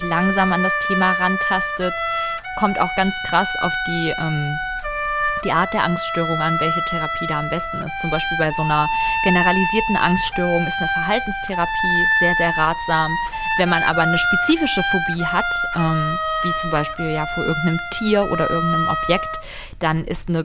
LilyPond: \new Staff \with { instrumentName = "oboe" } { \time 4/4 \tempo 4 = 99 d''2. e''4 | fis''1 | d''4 e''2.~ | e''4 g''4 a''2~ |
a''4 g''2 a''4~ | a''4 ais''4 a''8 g''8 f''4 | g''4 f''4 dis''2 | f''2 dis''2 | }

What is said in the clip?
langsam an das Thema rantastet. Kommt auch ganz krass auf die ähm, die Art der Angststörung an, welche Therapie da am besten ist. Zum Beispiel bei so einer generalisierten Angststörung ist eine Verhaltenstherapie sehr, sehr ratsam. Wenn man aber eine spezifische Phobie hat, ähm, wie zum Beispiel ja vor irgendeinem Tier oder irgendeinem Objekt, dann ist eine